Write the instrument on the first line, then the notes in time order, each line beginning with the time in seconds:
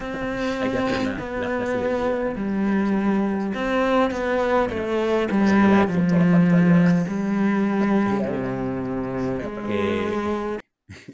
cello
0.00 C4
1.18 B3
2.35 G3
3.54 C4
4.10 B3
4.69 A3
5.30 G3
5.87 F3
7.07 G3
8.24 C3
9.41 G#3